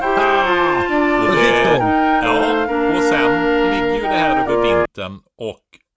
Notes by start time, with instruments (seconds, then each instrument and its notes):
0.00 bassoon E4, clarinet G4, oboe C5, flute G5
0.45 clarinet F4, bassoon F4, flute A5
0.88 bassoon D4, oboe D5
1.33 bassoon A#3, flute G#5
1.78 bassoon D#4, clarinet D#4, oboe A#4, flute G5
2.21 bassoon A3, oboe C5, flute F5
2.67 bassoon A#3, clarinet D4, oboe A#4
4.01 bassoon D#4, clarinet D#4, flute G5
4.45 bassoon A#3, clarinet F4, flute D5
4.68 oboe G#4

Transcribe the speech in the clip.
och Där det, fick de. Ja, och sen ligger ju det här över vintern och